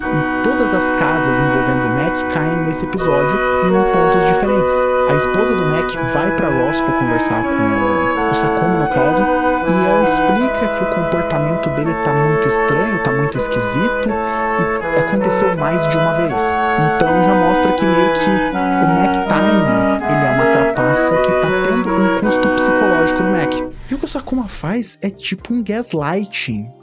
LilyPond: <<
  \new Staff \with { instrumentName = "flute" } { \time 4/4 \tempo 4 = 81 b'1 | dis''4 fis''4 dis''2 | gis''2. fis''4~ | fis''4 gis''8 fis''8 e''2 |
cis''2 b'4 cis''4 | b'4 e''4 fis''2 | gis''4 fis''4 dis''4 e''4 | dis''4 cis''4 b'2 | }
  \new Staff \with { instrumentName = "oboe" } { \time 4/4 fis'1 | b'4 cis''4 b'2~ | b'2 cis''2 | b'1 |
a'2 b'4 a'4 | gis'8 a'8 b'4 cis''4 b'4~ | b'4. ais'4. gis'4 | fis'8 b'4 ais'8 fis'2 | }
  \new Staff \with { instrumentName = "clarinet" } { \time 4/4 dis'1 | fis'1 | e'1 | dis'4 e'8 dis'8 e'2~ |
e'1~ | e'2. dis'4 | e'8 dis'8 cis'4 dis'8 cis'8 b8 cis'8 | dis'16 e'16 fis'4 e'8 dis'2 | }
  \new Staff \with { instrumentName = "bassoon" } { \time 4/4 b,1 | b4 ais4 b4 b,4 | e4 e'8 dis'8 cis'8 b8 a4 | b4 e4 gis2 |
a2 gis4 a4 | e8 fis8 gis4 a4 b4 | e4 fis4 g4 gis8 ais8 | b4 fis4 b,2 | }
>>